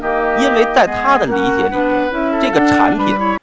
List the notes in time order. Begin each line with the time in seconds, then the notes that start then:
0.00 D#3 A#3 G4 D#5
0.84 G#3 B3 G#4
1.25 A#3 C#4 F#4 F#5
1.70 B3 D4 B4
2.10 C#4 E4 E5
2.32 A4
2.52 D4 F#5
2.96 G3 B4 B5
3.17 E4 C#5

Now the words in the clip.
因为在他的理解里面，这个产品